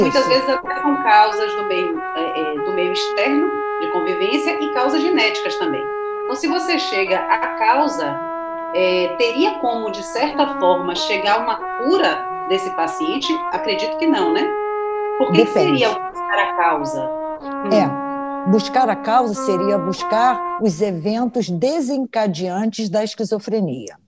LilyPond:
\new Staff \with { instrumentName = "trombone" } { \time 4/4 \tempo 4 = 93 f'4 fis'4 gis'4 fis'4 | gis'1~ | gis'2 fis'4 e'4~ | e'1 |
cis'4 dis'8 e'8 fis'2~ | fis'8 f'8 dis'4 gis'2~ | gis'8 fis'8 f'4 dis'4 cis'4~ | cis'2 c'4 f'4 | }